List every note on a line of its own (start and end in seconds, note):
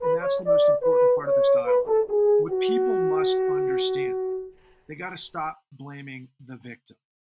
0.00 0.20 B4
0.20 0.41 C#5
0.45 0.81 D5
0.81 1.23 B4
1.24 1.64 C#5
1.64 1.85 B4
1.87 2.07 A4
2.09 2.47 G#4
2.47 4.53 F#4